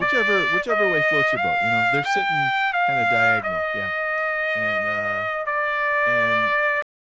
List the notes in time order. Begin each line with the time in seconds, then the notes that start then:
0.00 D5
0.68 D#5
1.36 F5
2.05 G5
2.73 F5
3.43 D#5
5.45 D5